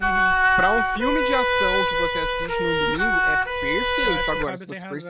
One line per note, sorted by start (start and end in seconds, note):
0.00 0.99 F#4
0.99 2.48 B4
2.48 2.98 A#4
2.98 3.45 F#4
3.45 4.44 B4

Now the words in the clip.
Uhum. Pra um filme de ação que você assiste num domingo, é perfeito. Agora, se você for razão.